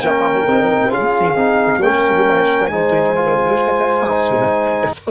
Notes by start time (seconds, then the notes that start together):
0.00 A#3 C#4 A#4 G5
0.47 C4 D#4
0.90 C#4 F4 G#4 F5
1.35 C4 D#4
1.79 A#3 C#4 A#4 G5
2.67 G#3 D#4 C5 G#5
3.15 F4
4.08 D#4